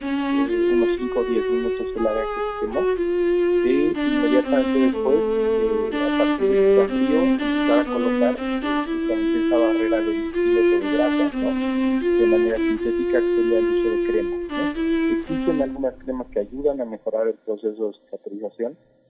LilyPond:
\new Staff \with { instrumentName = "viola" } { \time 4/4 \tempo 4 = 122 cis'4 f'4 fis'2 | gis'4. fis'8 f'2 | d'4 c'4 a2 | d'4 g4 c'4 d'4 |
b4 c'8 d'8 e'2~ | e'4 f'4 d'4 c'4~ | c'8 f'4 e'8 f'2~ | f'4. d'8 e'4 c'4 | }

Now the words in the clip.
eh, unos 5 o 10 minutos el área que se quemó. E inmediatamente después, eh, a partir de que está frío, empezar a colocar eh, justamente esa barrera de líquidos o de grasa, ¿no? De manera sintética, que sería el uso de crema, ¿no? Existen algunas cremas que ayudan a mejorar el proceso de cicatrización,